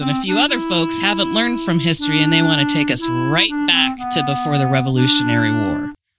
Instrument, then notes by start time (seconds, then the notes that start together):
clarinet
0.00 C4
0.26 D4
0.47 E4
1.98 D4
2.98 E4
3.47 D4
3.70 C4
3.97 B3
4.93 D4